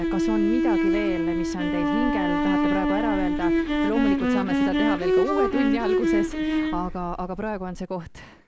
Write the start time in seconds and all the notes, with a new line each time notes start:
0.00 E4
1.57 D4
3.40 E4
3.67 D4
3.92 C#4
4.19 B3
4.47 C#4
4.72 D4
5.00 F#4
5.26 G4
5.51 C#4
5.80 F#4
6.02 E4
6.32 D#4